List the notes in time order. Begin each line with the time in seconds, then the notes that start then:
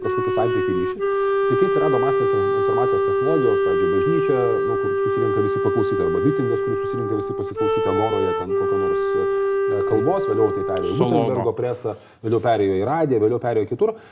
0.00 F#4
0.97 G4
7.54 A4
8.46 G4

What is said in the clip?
kažkokį santykių ryšį. Tai kai atsirado masinės informacijos technologijos, pradžioje bažnyčia, nu, kur susirinka visi paklausyti, arba mitingas, kur susirinka visi pasiklausyti agoroje ten kokio nors e, kalbos, vėliau tai perėjo į. Gutenbergo presą, vėliau perėjo į radiją, vėliau perėjo kitur.